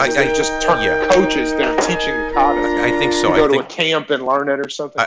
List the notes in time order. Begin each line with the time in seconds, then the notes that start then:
0.00 D#3 D#4 A#4 G5
1.15 D#4
1.76 G#5
2.32 D4 F4 A#5